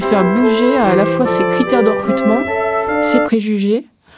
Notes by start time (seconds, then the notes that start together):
0.00 C4 E4 G4 C5
0.20 B3
0.40 A3 A4
0.59 B4
0.82 E3 G4 C5
1.23 F3 A4 D5
1.64 G3 G4 B4
2.03 C4 C5 E5
2.45 C#4 A4 E5
2.87 D4 D5 F5